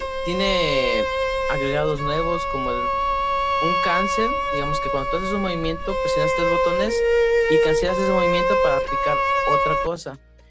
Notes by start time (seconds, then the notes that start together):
0.00 C5
1.98 C#5
5.88 C5
6.88 A#4
7.87 C5
8.87 C#5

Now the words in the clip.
tiene agregados nuevos como el, un cancel, digamos que cuando tú haces un movimiento presionas tres botones y cancelas ese movimiento para aplicar otra cosa.